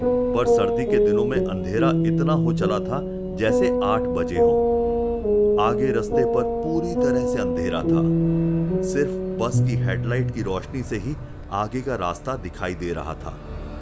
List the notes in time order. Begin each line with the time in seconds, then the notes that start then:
0.00 B3
0.44 A#3
0.86 G#3
1.33 F#3
1.75 E3
2.59 F#3
3.47 B3
4.35 A#3
5.22 G#3
6.10 A#3
6.95 B3
7.83 E3
8.68 F#3
9.52 B2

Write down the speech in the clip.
पर सर्दी के दिनों में अंधेरा इतना हो चला था जैसे आठ बजे हो। आगे रास्ते पर पूरी तरह से अंधेरा था। सिर्फ़ बस की हेडलाइट की रोशनी से ही आगे का रास्ता दिखाई दे रहा था।